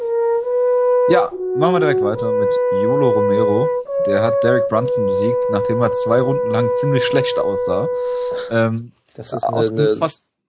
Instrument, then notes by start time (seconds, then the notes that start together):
horn
0.00 A#4
0.42 B4
1.31 F#4
2.13 B4
3.85 C#5
4.71 B4